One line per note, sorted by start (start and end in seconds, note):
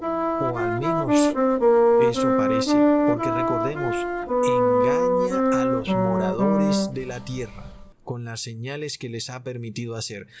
0.00 0.53 E4
0.54 0.81 F4
0.81 1.06 E4
1.06 1.33 D4
1.34 1.59 C4
1.59 2.12 A#3
2.13 2.65 C4
2.65 3.17 D4
3.17 3.70 E4
3.74 4.26 F4
4.26 5.29 B3
5.29 5.82 C4
5.86 6.36 F#3
6.36 6.90 G3